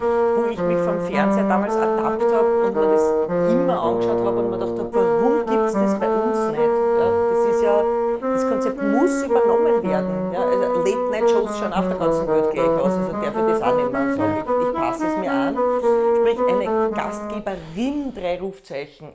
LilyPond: \new Staff \with { instrumentName = "bassoon" } { \time 4/4 \tempo 4 = 110 ais4 f4 g4 a4 | ais4 dis4 f4 ais,4~ | ais,4 ais4 a8 g8 a4 | ais2. c'4 |
cis'4 ais4 fis4 b4~ | b8 ais8 gis8 fis8 e8 dis8 e8 fis8 | gis8 a8 b8 cis'8 dis'8 b8 e'8 dis'8 | cis'8 b8 ais4 b8 a8 gis4 | }